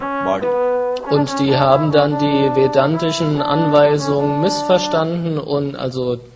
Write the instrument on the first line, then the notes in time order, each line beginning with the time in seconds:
trombone
0.00 C#4
0.39 B3
1.05 C#4
1.14 D4
1.26 C#4
1.49 D4
1.69 E4
1.89 C#4
2.10 D4
2.92 E4
3.36 D4
3.97 C#4
4.17 D4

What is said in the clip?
body. Und die haben dann die vedantischen Anweisungen missverstanden und also